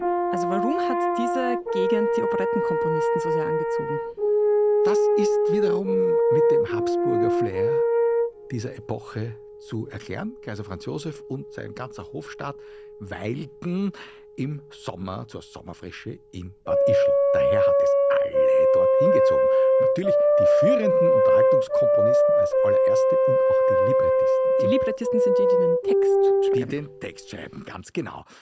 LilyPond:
\new Staff \with { instrumentName = "horn" } { \time 4/4 \tempo 4 = 72 f'2 ais'2~ | ais'4 gis'2 ais'4 | f'4 ais'4 gis'2~ | gis'1~ |
gis'1 | cis''2 c''2 | d''4 c''4 d''4 c''4~ | c''2 b'4 g'4 | }